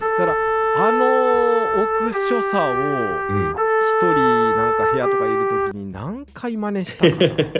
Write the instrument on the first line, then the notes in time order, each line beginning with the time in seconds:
trombone
0.01 A4
2.12 G4
3.57 A4
5.02 G4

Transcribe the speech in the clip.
だからあの置く所作をうん。一人なんか部屋とかいる時に何回真似したかな？